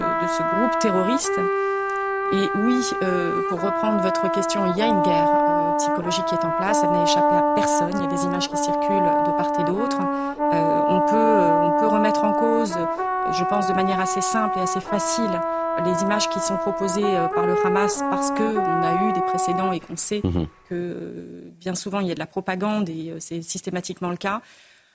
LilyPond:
\new Staff \with { instrumentName = "trombone" } { \time 4/4 \tempo 4 = 97 e'2 g'2~ | g'4.~ g'16 e'2 d'16~ | d'4.~ d'16 e'4 d'4~ d'16~ | d'8. cis'4 d'2 cis'16~ |
cis'8. d'2.~ d'16~ | d'8 e'8 fis'2. | e'2.~ e'8 fis'8 | gis'4 cis'4 fis'2 | }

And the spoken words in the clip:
ce, groupe terroriste. Et oui, euh, pour reprendre votre question, il y a une guerre euh, psychologique qui est en place. Elle n'a échappé à personne. Il y a des images qui circulent de part et d'autre. Euh, on, peut, on peut remettre en cause, je pense de manière assez simple et assez facile, les images qui sont proposées par le Hamas parce qu'on a eu des précédents et qu'on sait mhm. que bien souvent il y a de la propagande et c'est systématiquement le cas.